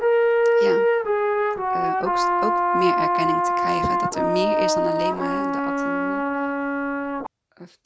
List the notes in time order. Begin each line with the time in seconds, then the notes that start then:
0.00 A#4
1.04 G#4
1.56 F#4
2.05 F4
4.13 D#4
5.17 C#4